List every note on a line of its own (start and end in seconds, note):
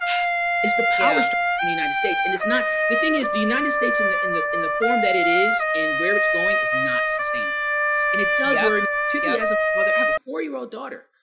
0.00 1.58 F5
1.58 2.38 G5
2.40 3.20 D#5
3.22 4.81 D5
4.81 5.59 F5
5.59 7.18 D#5
7.18 9.38 D5
9.40 10.17 D#5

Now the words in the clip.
it's the power yeah. structure in the United States. And it's not the thing is the United States in the in the in the form that it is and where it's going is not sustainable. And it does yep. worry me, particularly yep. as a father. I have a four-year-old daughter.